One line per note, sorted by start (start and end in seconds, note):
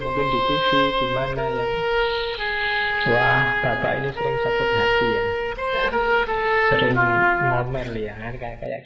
0.00 1.36 C5
1.36 2.38 A#4
2.38 4.12 G#4
4.15 5.55 A#4
5.57 5.91 C5
5.91 6.26 A#4
6.27 6.95 A4
6.95 7.64 F4